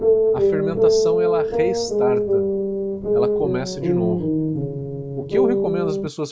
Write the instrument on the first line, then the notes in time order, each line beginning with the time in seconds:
tuba
0.00 A3
0.36 G3
0.75 A3
1.52 A#3
1.89 G#3
2.26 G3
3.03 G#3
3.42 F#3
3.82 F3
4.19 D#3
4.54 C#3
5.31 G3